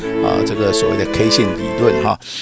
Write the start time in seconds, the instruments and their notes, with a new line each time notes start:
0.00 cello A2, viola C#4, violin E4 A4
0.52 cello A3, viola E4, violin A4 C#5
1.03 cello G#3, violin B4 D5
1.57 cello A3, violin A4 C5
1.83 viola F#4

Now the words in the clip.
啊，这个所谓的 K 线理论哈。